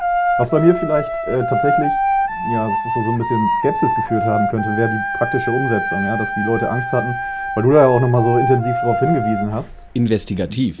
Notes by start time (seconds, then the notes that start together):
0.00 F5
0.48 E5
1.38 F5
1.82 G5
2.27 A5
3.19 A#5
3.62 A5
4.07 F5
4.56 G5
7.69 G#5
8.15 G5
8.59 F5